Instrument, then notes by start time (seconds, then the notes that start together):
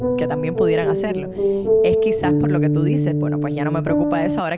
tuba
0.00 B3
0.55 A3
0.82 G3
1.07 F#3
1.36 G3
1.65 A3
2.20 D3
3.87 D4